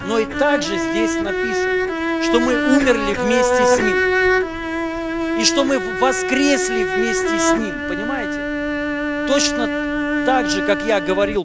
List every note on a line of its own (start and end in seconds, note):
0.00 0.31 C#4
0.32 0.63 D4
0.63 1.25 E4
1.25 1.88 F#4
1.88 2.49 E4
2.49 2.81 D4
2.83 3.14 C#4
3.15 3.78 B3
3.81 4.41 F#4
4.41 5.68 E4
5.69 7.25 F#4
7.25 7.56 E4
7.57 11.36 D4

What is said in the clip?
Но и также здесь написано, что мы умерли вместе с Ним. И что мы воскресли вместе с Ним. Понимаете? Точно так же, как я говорил,